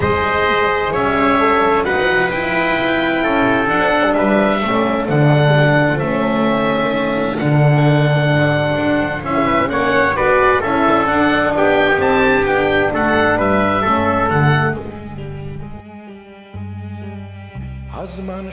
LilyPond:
<<
  \new Staff \with { instrumentName = "oboe" } { \time 4/4 \tempo 4 = 130 dis''2 e''2 | fis''4 g''2. | fis''4 e''2 fis''4~ | fis''4 e''2. |
fis''1 | e''4 fis''4 d''4 e''4 | fis''4 g''4 a''4 g''4 | fis''4 e''2 fis''4 | }
  \new Staff \with { instrumentName = "trumpet" } { \time 4/4 c''2 cis''2 | b'2. a'4~ | a'4 b'4 a'2~ | a'1~ |
a'1~ | a'8 b'8 cis''4 b'4 a'4~ | a'4 g'2. | a'4 b'4 a'2 | }
  \new Staff \with { instrumentName = "horn" } { \time 4/4 gis'2. a'4 | fis'4 e'2. | d'2 cis'4 d'4~ | d'4 cis'2. |
d'1 | e'4 cis'4 fis'4 e'4 | d'2 c'4 d'4~ | d'2 cis'4 a4 | }
  \new Staff \with { instrumentName = "double bass" } { \time 4/4 gis2 cis'2 | dis'4 e'2 cis'4 | d'4 g4 a4 d4~ | d4 a2. |
d2. d'4 | cis'4 ais4 b4 cis'4 | d'4 b4 c'4 b4 | a4 g4 a4 d4 | }
>>